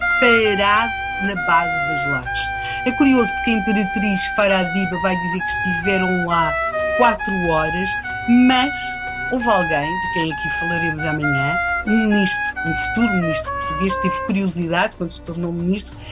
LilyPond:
\new Staff \with { instrumentName = "trumpet" } { \time 4/4 \tempo 4 = 134 f''4 g''2 f''4~ | f''4 g''2.~ | g''2 fis''4 ais''4 | gis''4 fis''4 e''4 dis''4 |
gis''2 fis''2~ | fis''4 gis''4 ais''4 gis''4~ | gis''8 fis''8 f''4. fis''8 gis''4 | fis''4 f''8 dis''8 cis''4 c''4 | }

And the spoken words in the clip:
parado na base das lajes. É curioso porque a Imperatriz Faradiba vai dizer que estiveram lá quatro horas, mas houve alguém, de quem aqui falaremos amanhã, um ministro, um futuro ministro português, teve curiosidade quando se tornou ministro